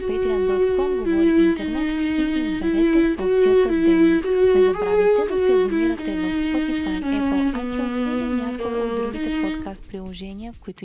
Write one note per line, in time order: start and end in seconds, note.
0.00 1.05 F#4
1.05 1.56 E4
1.56 2.62 D#4
2.62 3.15 E4
3.19 3.68 F#4
3.68 4.21 E4
4.23 4.74 F#4
4.74 5.27 G#4
5.29 5.69 F#4
5.69 5.96 E4
5.98 7.02 D#4
7.02 7.53 C#4
7.53 8.58 B3
8.58 9.12 A#3
9.14 9.67 D#4